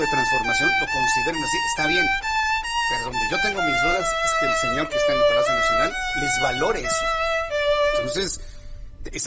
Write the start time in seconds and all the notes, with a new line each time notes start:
0.00 A5
0.44 G5
0.86 A5
1.33 A#5
1.76 G5
2.22 A5
2.63 A#5
3.13 A5
3.31 G5
3.56 F5
3.99 E5
4.91 D5
5.45 E5
5.90 F#5
6.83 E5
7.50 D5